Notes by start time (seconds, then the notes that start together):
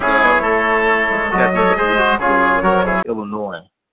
0.00 C#4 E4 G#4 C#5
0.22 B3
0.41 A3 A4
1.10 G#3
1.30 F#3 F#4 D#5
1.54 A4 C#5
1.76 G#3 G#4 C5
1.97 F#4
2.19 C#3 F4 G#4 C#5
2.62 F#3 F#4 A#4
2.85 E4 G#4